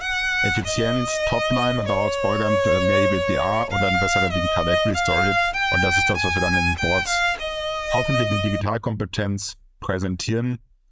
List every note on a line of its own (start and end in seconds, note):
0.00 0.61 F#5
0.64 1.85 D#5
1.85 3.69 C#5
3.70 4.30 F5
4.30 4.91 D#5
4.93 5.53 F5
5.53 6.14 G5
6.14 6.75 G#5
6.77 7.06 G5
7.06 7.36 F5
7.39 8.61 D#5